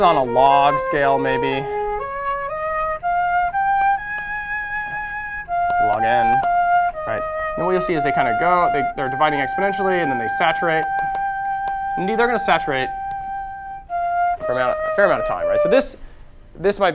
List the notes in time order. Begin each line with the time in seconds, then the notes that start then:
0.00 G#4
0.25 A#4
0.48 C5
1.01 A#4
1.50 G#4
1.99 C#5
2.49 D#5
3.02 F5
3.52 G5
3.97 G#5
5.47 F5
5.97 G5
6.42 F5
6.92 D#5
7.94 F5
8.91 G5
13.88 F5
14.39 D#5
15.38 D5